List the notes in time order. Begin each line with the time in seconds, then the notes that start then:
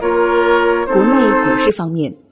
0.00 A#3 F4 A#4 C#5
0.86 C4 D#4 A4 C5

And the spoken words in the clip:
国内股市方面。